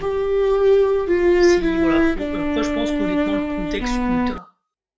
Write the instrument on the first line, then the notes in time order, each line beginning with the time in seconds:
viola
0.00 G4
1.07 F4
1.62 E4
2.18 D4
3.79 B3